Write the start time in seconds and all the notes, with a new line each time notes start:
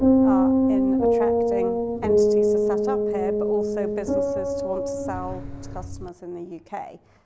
0.00 C4
0.99 A#3
2.03 G#3
4.07 C#4